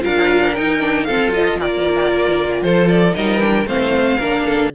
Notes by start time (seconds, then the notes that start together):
0.00 D4 F4 A#4 F5
0.55 D#4 G5
0.79 D4
1.04 C4 F4 A4 F5
1.32 F4 D#5
1.58 A#3 A#4 D5
2.61 F3 A4 C5
2.88 D5
3.13 G3 D#4 A#4 D#5
3.40 D4 G5
3.65 A3 C4 C5 F5
4.17 A#3 D4 A#4
4.45 A4